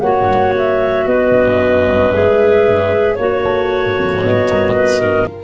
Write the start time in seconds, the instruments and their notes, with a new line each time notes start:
0.00 tuba A#3, clarinet F#4 C#5, flute F#5
0.57 flute E5
1.06 tuba B3, clarinet B4, flute D#5
2.11 tuba G#3, clarinet G#4, flute E5
3.14 tuba A#3, clarinet F#4 C#5, flute C#5
4.23 tuba B3, flute D#5
4.74 clarinet B4
5.00 clarinet A#4